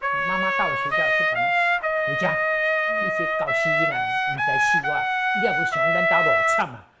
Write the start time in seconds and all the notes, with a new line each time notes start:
0.01 C#5
0.90 D#5
1.35 F5
1.82 D#5
3.46 E5
3.91 F#5
4.37 G#5
4.83 F#5
5.71 E5